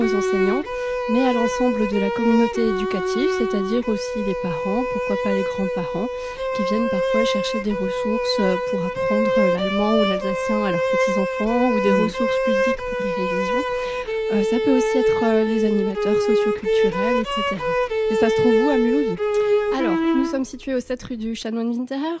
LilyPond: \new Staff \with { instrumentName = "violin" } { \time 4/4 \tempo 4 = 94 fis'4 b'2 ais'4 | fis'2 b'2~ | b'2 c''2 | b'2 c''4 d''4 |
c''2 b'4 c''4 | b'2 a'2~ | a'4 gis'4 a'8 b'8 cis''8 b'8 | a'2 gis'4 e'4 | }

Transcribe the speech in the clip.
aux enseignants, mais à l'ensemble de la communauté éducative, c'est-à-dire aussi les parents, pourquoi pas les grands-parents, qui viennent parfois chercher des ressources pour apprendre l'allemand ou l'alsacien à leurs petits-enfants, ou des mmh. ressources ludiques pour les révisions. Euh, ça peut aussi être euh, les animateurs socioculturels, etc. Et ça se trouve où à Mulhouse? Alors, nous sommes situés au 7 rue du Chanoine Winterer.